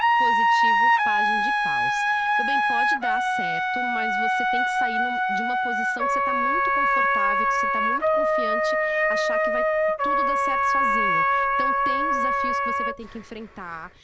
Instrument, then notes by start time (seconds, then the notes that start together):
trumpet
0.00 A#5
0.98 G#5
3.01 F#5
5.99 C#5
8.00 D#5
9.98 C#5